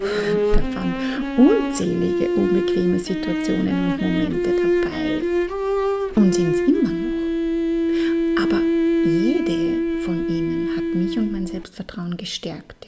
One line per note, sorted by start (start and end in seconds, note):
0.00 0.60 G#3
0.60 1.20 C4
1.20 1.81 C#4
1.82 3.04 F4
3.06 3.67 D#4
3.68 3.98 C#4
3.98 4.29 D#4
4.31 4.90 F4
4.90 5.20 D#4
5.20 5.48 F4
5.48 6.09 G4
6.15 6.73 F4
6.73 11.63 E4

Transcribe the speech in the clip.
Da waren unzählige unbequeme Situationen und Momente dabei und sind es immer noch. Aber jede von ihnen hat mich und mein Selbstvertrauen gestärkt.